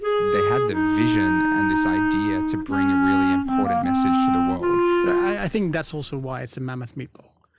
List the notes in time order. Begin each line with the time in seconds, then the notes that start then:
0.00 G#4
0.71 D#4
2.68 C#4
3.44 C4
3.63 A#3
3.82 C4
4.59 F4